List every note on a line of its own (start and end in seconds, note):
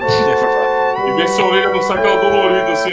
0.00 0.98 A3
0.00 1.94 F#4
0.00 0.97 C5
0.00 0.95 A5
0.95 1.95 G3
0.95 1.92 B4
0.95 1.91 B5
1.92 2.89 A3
1.92 2.89 E4
1.92 2.89 C#5
1.92 2.89 G5